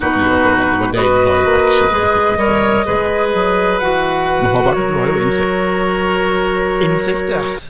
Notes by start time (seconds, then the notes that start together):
0.00 B2 D#4 F#4 B4
0.93 B3 F#4 B4 D#5
1.44 A#3
1.90 G#3 G#4
2.36 G3 A#4 C#5
2.85 G#3 G#4 B4
3.34 F#3
3.79 E3 F#4 F#5
4.72 F#3 A#4 C#5